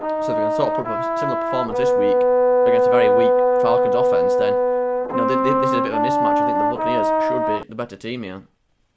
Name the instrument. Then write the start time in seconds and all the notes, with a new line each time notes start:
trombone
0.00 D#4
0.84 E4
1.71 B3
5.10 C4
5.90 D4
6.76 D#4